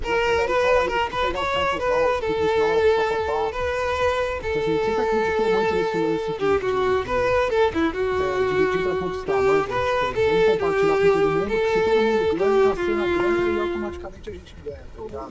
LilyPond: \new Staff \with { instrumentName = "violin" } { \time 4/4 \tempo 4 = 136 ais'4 b'4 ais'8 b'8 cis''4 | b'4 a'2. | b'2 a'2~ | a'2~ a'8 g'8 fis'4 |
b'4 a'8 e'8 fis'2~ | fis'4 g'4 b'4 a'4 | g'2 a'2 | g'4 f'2. | }